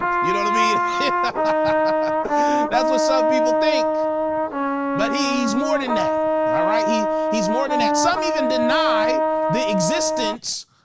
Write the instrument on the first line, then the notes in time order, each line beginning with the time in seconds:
trombone
0.00 F4
1.36 D#4
2.27 D4
2.71 D#4
4.51 C#4
5.88 D#4
7.67 D4
8.14 D#4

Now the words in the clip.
you know what i mean? That's what some people think. But he, he's more than that all right? He he's more than that. Some even deny the existence